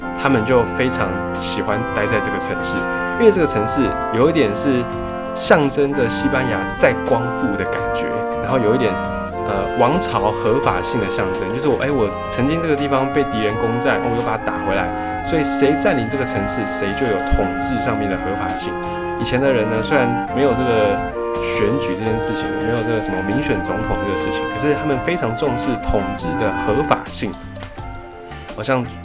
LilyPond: <<
  \new Staff \with { instrumentName = "flute" } { \time 4/4 \tempo 4 = 71 a'4. ais'8 c''4 ais'8 a'8 | g'8 a'8 f'2 ais'4 | c''4 d''4 dis''4 f''4 | cis''2 dis''4 f''4 |
fis''4 gis''8 fis''8 f''4 dis''4 | f''4. fis''8 gis''4 dis''8 g''8 | f''4 d''4 g''2~ | g''4 f''2 g''4 | }
  \new Staff \with { instrumentName = "oboe" } { \time 4/4 f'2 g'4 f'4 | e'4 c'2 g'4~ | g'8 f'4. ais'4 c''4 | ais'2 c''4 cis''4~ |
cis''4 gis'2.~ | gis'2. ais'4 | c''4 ais'2. | c''2 b'8 c''8 b'4 | }
  \new Staff \with { instrumentName = "clarinet" } { \time 4/4 c'1~ | c'8 ais8 a2 d'4 | c'4 ais2 f'4~ | f'2 gis'2 |
cis'4 dis'4 cis'4 c'4 | cis'4. dis'8 f'4 dis'8 d'8 | c'4 f'4 dis'2~ | dis'2 d'8 c'8 d'4 | }
  \new Staff \with { instrumentName = "bassoon" } { \time 4/4 f,4 f4 e4 f4 | c4 f2 g4 | a4 ais4 g4 a4 | ais2 gis4 cis'4 |
ais4 c'4 cis'4 gis4 | cis4 cis'4 f4 g4 | a4 ais4 dis4 dis'8 d'8 | c'8 ais8 gis2 b,4 | }
>>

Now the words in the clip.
他们就非常喜欢待在这个城市，因为这个城市有一点是象征着西班牙在光复的感觉，然后有一点呃王朝合法性的象征，就是我哎我曾经这个地方被敌人攻占，我又把它打回来，所以谁占领这个城市，谁就有统治上面的合法性。以前的人呢，虽然没有这个。选举这件事情没有这个什么民选总统这个事情，可是他们非常重视统治的合法性。好像